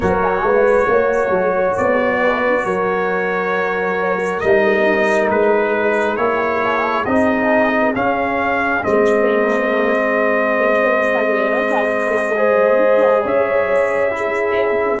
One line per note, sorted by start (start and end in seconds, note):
0.00 0.42 F#3
0.00 4.43 F#4
0.00 0.42 A#4
0.00 1.77 C#5
0.42 0.86 G#3
0.42 0.89 B4
0.88 1.29 A#3
0.88 2.21 C#5
1.29 1.73 F#3
1.77 2.64 B3
1.77 2.65 D5
2.21 2.65 B4
2.64 4.41 F#3
2.64 5.69 A#4
2.64 4.40 C#5
4.40 5.30 G3
4.40 6.17 D#4
4.40 5.28 D#5
5.30 6.17 G#3
5.30 6.16 B4
5.69 12.31 G#4
6.16 7.05 A#3
6.16 7.05 E4
6.16 7.04 C#5
7.05 7.94 C4
7.05 7.94 D#4
7.05 7.93 D#5
7.94 8.82 C#4
7.94 8.84 C#4
7.94 8.83 F5
8.82 13.24 G#3
8.82 12.35 C4
8.82 13.24 D#5
12.36 14.10 G#4
12.36 13.23 C5
13.23 14.99 C#4
13.23 14.12 C#5
13.23 14.99 E5
14.10 14.99 E4
14.10 14.99 G#4